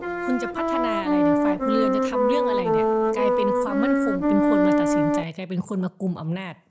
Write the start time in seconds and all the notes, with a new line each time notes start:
0.00 F4
0.54 E4
1.04 D4
1.58 C4
2.10 B3
2.63 A3
3.13 B3
3.66 C#4
4.20 D4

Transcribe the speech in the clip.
คุณจะพัฒนาอะไรเนี่ย ฝ่ายพลเรือนจะทำเรื่องอะไรเนี่ย กลายเป็นความมั่นคง เป็นคนมาตัดสินใจ กลายเป็นคนมากลุ่มอำนาจ